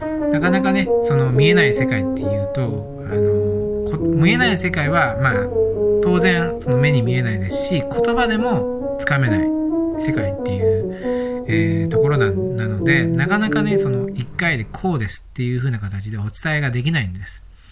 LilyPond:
\new Staff \with { instrumentName = "tuba" } { \time 4/4 \tempo 4 = 136 dis'8 d'8 c'4 ais4 gis4 | c'4 cis'4 cis4 gis4~ | gis4 e4 fis4 cis'4 | b8 a8 gis4 ais4 b4 |
fis4 cis'4 ais4 b4 | cis'4 dis'4 e'8 dis'8 cis'8 b8 | a8 fis8 b4 e4 a8 g8 | fis4 e4 fis8 d8 g4 | }